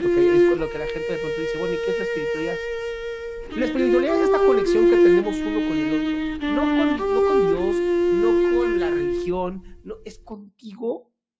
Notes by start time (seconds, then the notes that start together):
0.00 F4
0.58 A#4
3.51 D#4
3.77 F4
4.07 G4
4.65 F4
5.23 D#4
6.40 D4
6.98 G4
7.58 F4